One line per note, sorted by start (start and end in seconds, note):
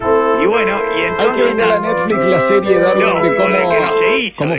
0.00 0.77 A3
0.00 0.51 C4
0.00 0.52 E4
0.00 0.51 A4
0.51 1.57 E4
0.51 1.83 A4
0.51 1.84 C5
0.77 1.03 A#3
1.09 1.33 A3
1.33 1.59 G3
1.59 2.11 F3
1.59 2.10 F4
1.83 2.09 B4
1.83 2.10 D5
2.10 2.64 C4
2.10 3.15 G4
2.10 2.63 C5
2.10 2.63 E5
2.63 3.16 G3
2.63 3.68 B4
2.63 3.14 D5
3.14 3.69 G#3
3.14 4.21 E4
3.14 3.66 E5
3.68 4.21 A3
3.68 4.21 A4
3.68 4.21 C5